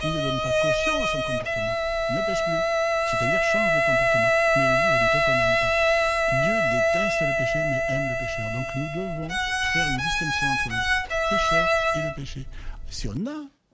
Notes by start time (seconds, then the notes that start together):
0.00 D#5
1.45 E5
9.28 F#5
9.97 G#5
10.70 F#5
11.10 E5